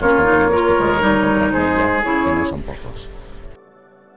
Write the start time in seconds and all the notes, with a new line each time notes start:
0.00 A#3 C#4 F4 C#5
0.22 D#4
0.51 F4 A#4
0.78 G#3
0.99 G3 D#4
1.52 G#3 G#4 C5
2.03 C#3 E4 C#5